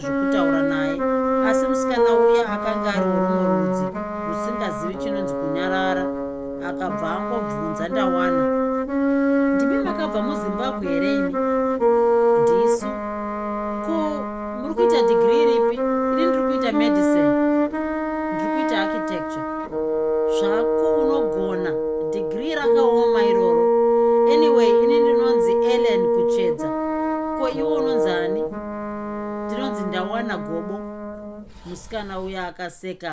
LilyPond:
\new Staff \with { instrumentName = "bassoon" } { \time 4/4 \tempo 4 = 61 cis'4 c'4 ais8 gis8 fis4 | gis4 cis2 gis4 | c'4 cis'4 gis4 cis'8 c'8 | ais4 gis2 ais4 |
c'4 d'4 dis'2 | dis2. ais4~ | ais2. dis'4 | dis4 gis2. | }